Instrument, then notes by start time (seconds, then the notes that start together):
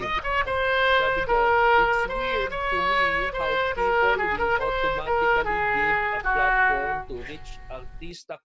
oboe
0.00 D#5
0.23 C#5
0.46 C5
1.27 A#4
2.08 C5
2.50 C#5
3.33 C5
3.76 A#4
4.17 G#4
4.38 A#4
4.59 C5
5.05 A#4
5.44 G#4
6.23 F#4